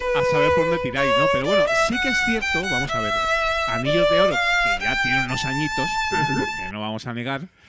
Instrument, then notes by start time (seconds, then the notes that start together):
violin
0.00 B4
0.96 C#5
1.44 D5
1.67 E5
1.92 F#5
2.41 G5
2.63 F#5
2.88 E5
3.85 D5
4.31 F5
4.79 G5
5.28 A5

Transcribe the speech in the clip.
A saber por dónde tiráis, ¿no? Pero bueno, sí que es cierto, vamos a ver, Anillos de Oro, que ya tiene unos añitos, ¿eh? Porque no vamos a negar,